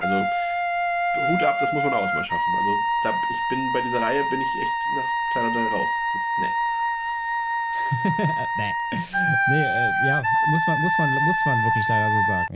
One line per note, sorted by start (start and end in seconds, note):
0.00 2.26 F5
2.28 9.08 A#5
9.12 10.22 G5
10.22 12.48 A5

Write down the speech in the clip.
Also Hut ab, das muss man auch mal schaffen. Also da, ich bin bei dieser Reihe bin ich echt nach Teil 3 raus. Das ne. nee. Nee, äh, ja, muss man, muss man, muss man wirklich leider so sagen.